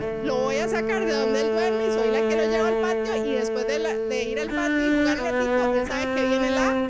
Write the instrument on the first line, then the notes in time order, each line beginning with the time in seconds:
cello
0.00 A3
4.50 D4
5.17 B3
5.88 C4